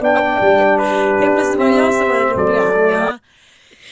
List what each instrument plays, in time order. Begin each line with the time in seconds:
0.00 tuba B3, trombone D4, horn D5, trumpet G5
0.41 tuba G3
0.78 horn G4, trumpet B4
1.19 tuba D4
1.56 trombone C4, tuba C4, trumpet E5
2.33 tuba F#3, horn A4, trumpet D5
2.75 trombone A3